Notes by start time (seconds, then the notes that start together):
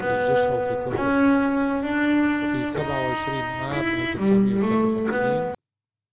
0.00 B3
0.95 C#4
1.83 D4
2.77 D#4
3.72 E4
4.17 G3
4.62 A3
5.11 B3